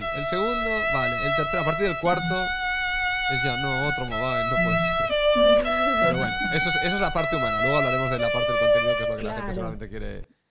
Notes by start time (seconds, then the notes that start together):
0.00 E5
2.04 F#5
4.11 E5
5.09 D5
5.64 E5
6.13 F#5
7.17 E5
8.18 D5